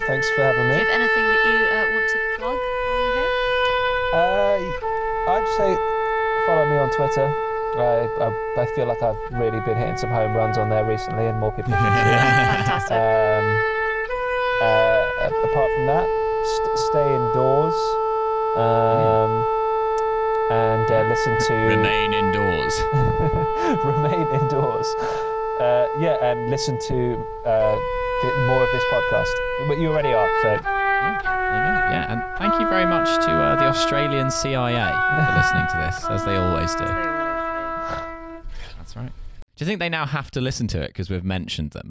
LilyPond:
\new Staff \with { instrumentName = "oboe" } { \time 4/4 \tempo 4 = 50 a'2 b'2 | a'2.~ a'8. fis'16~ | fis'4.~ fis'16 g'4 a'4 b'16~ | b'8. a'2.~ a'16~ |
a'1~ | a'2. b'4~ | b'4 a'8 g'8 fis'4 e'4~ | e'4 fis'4 e'2 | }